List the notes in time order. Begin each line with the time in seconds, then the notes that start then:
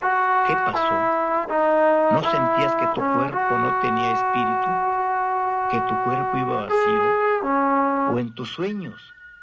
0.02 F#4
0.74 E4
1.49 D#4
2.22 E4
2.98 C#4
3.32 F#4
6.69 G#4
7.42 C#4